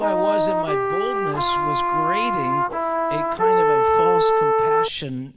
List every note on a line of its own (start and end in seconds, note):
0.00 0.67 D#4
0.67 1.34 G4
1.36 2.71 F4
2.72 3.39 E4
3.39 4.88 A4